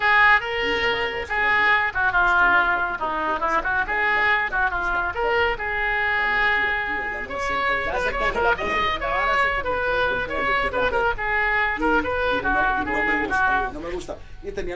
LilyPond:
\new Staff \with { instrumentName = "oboe" } { \time 4/4 \tempo 4 = 140 gis'4 ais'2 gis'4~ | gis'8 fis'8 f'2 dis'4 | e'8 fis'8 gis'4. fis'8 f'4 | ais'4 gis'2.~ |
gis'4 cis''4. b'8 cis''8 ais'8 | dis''4 cis''4. b'4. | cis''4 b'8 ais'8 gis'4. ais'8 | b'4 fis'4 gis'4 fis'4 | }